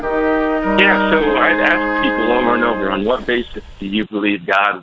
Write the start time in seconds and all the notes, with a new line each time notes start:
0.00 D#3 D#4 G4 D#5
0.62 G3 A#4
1.21 G#3 G#4 C5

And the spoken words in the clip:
Yeah, so I'd ask people over and over on what basis do you believe God